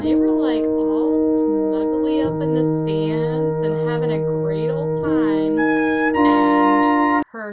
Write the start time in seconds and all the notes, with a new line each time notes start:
0.00 D#4 A#4 G5
2.24 D#3
5.02 D#4
5.56 G#5
6.13 D4 F4 A#5